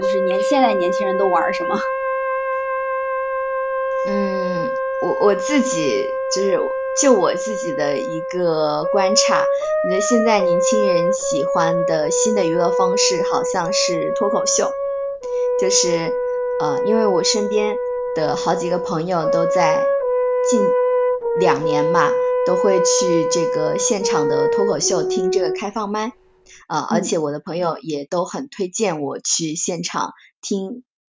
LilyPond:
\new Staff \with { instrumentName = "horn" } { \time 4/4 \tempo 4 = 75 c''1~ | c''1~ | c''2. cis''4 | dis''4 c''4 cis''4 b'4~ |
b'4 cis''2 b'4~ | b'1 | cis''4 b'4. ais'8 b'4~ | b'2 ais'4 fis'4 | }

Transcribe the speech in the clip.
就是年现在年轻人都玩什么？嗯，我我自己就是。就我自己的一个观察，我觉得现在年轻人喜欢的新的娱乐方式好像是脱口秀，就是呃，因为我身边的好几个朋友都在近两年嘛，都会去这个现场的脱口秀听这个开放麦啊，而且我的朋友也都很推荐我去现场听